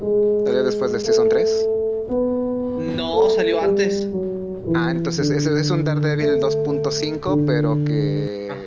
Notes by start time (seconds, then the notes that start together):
0.00 G#3
1.03 A3
2.08 B3
3.12 A3
3.61 G3
4.11 F#3
4.66 E3
5.16 D3
6.20 A3
7.26 D3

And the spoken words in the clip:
Salió después de Season 3. No, salió antes. Ah, entonces ese es un Daredevil 2.5, pero que...